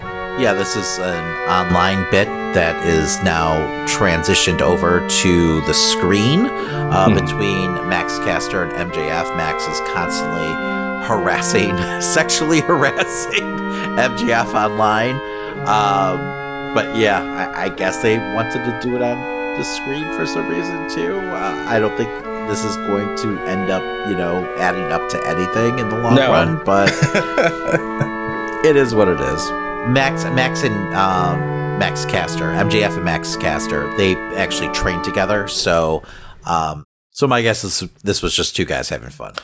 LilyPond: <<
  \new Staff \with { instrumentName = "oboe" } { \time 4/4 \tempo 4 = 54 cis''4 d''4 e''4 fis''4 | e''2 d''2 | e''4 f''4 c''4 cis''4 | dis''4 c''4 f''2 |
g''4 gis''2 fis''4 | e''4 fis''4 d''2 | e''4 cis''4 d''4 cis''4 | b'2 cis''4 d''4 | }
  \new Staff \with { instrumentName = "trumpet" } { \time 4/4 ais'4 b'4 cis''4 d''4~ | d''4 cis''4 a'4. b'8 | c''2 ais'8 a'8 ais'4~ | ais'4 gis'2. |
a'4 b'4 a'4. b'8 | cis''2~ cis''8 b'8 a'4 | b'4 a'4. gis'8 a'4~ | a'4 gis'4 a'2 | }
  \new Staff \with { instrumentName = "saxophone" } { \time 4/4 fis'2 g'4 a'4 | ais'4 a'8 g'8 f'2 | g'4 c'4 f'2 | dis'2 cis'2 |
dis'4 d'4 e'4 fis'8 gis'8 | a'8 g'8 fis'2. | e'2 d'4 e'4 | fis'4 e'2 d'4 | }
  \new Staff \with { instrumentName = "double bass" } { \time 4/4 fis4 b4 a8 g8 d'4 | g4 a4 d4 d'4 | c'8 ais8 a8 g8 f4 ais8 gis8 | g4 gis4 cis4 cis'4 |
c'4 b4 cis'4 d'4 | a4 ais4 b4 fis4 | gis4 a8 gis8 fis4 e4 | d4 e4 a4 fis4 | }
>>